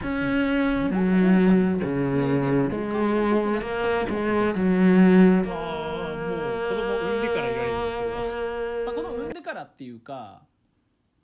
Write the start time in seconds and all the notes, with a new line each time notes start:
0.02 C#4
0.90 F#3
1.83 C#3
2.70 G#3
3.61 A#3
4.09 G#3
4.55 F#3
5.44 A#3